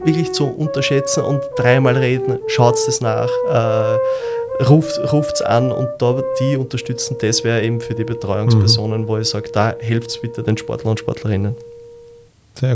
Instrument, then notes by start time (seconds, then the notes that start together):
horn
0.00 F#4
0.62 C#5
1.51 B4
1.80 A4
2.11 G4
2.40 A4
3.01 B4
3.61 C5
4.19 A#4
4.48 C5
4.81 D5
6.01 C5
6.61 A#4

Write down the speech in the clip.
wirklich zu unterschätzen und dreimal reden, schaut es nach, äh, ruft es an und da die unterstützen, das wäre eben für die Betreuungspersonen, mhm. wo ich sage, da helft es bitte den Sportlern und Sportlerinnen. Sehr